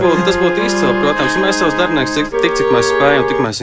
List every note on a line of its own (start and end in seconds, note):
0.00 0.56 F3
0.00 1.13 F4
0.00 2.31 G#4
0.00 2.30 C5
0.56 1.13 G3
1.13 2.29 G#3
1.13 2.28 D#4
2.30 3.44 A#3
2.30 3.44 G4
2.30 2.88 A#4
2.30 3.44 C#5
2.88 3.44 G#4